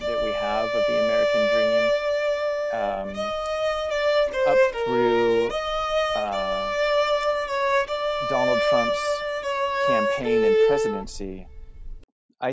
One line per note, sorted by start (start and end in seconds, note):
0.00 3.14 D5
3.14 3.90 D#5
3.90 4.30 D5
4.32 4.72 C5
4.73 5.49 A#4
5.49 6.28 D#5
6.32 7.47 D5
7.47 7.87 C#5
7.87 9.42 D5
9.42 10.21 C#5
10.24 11.03 A4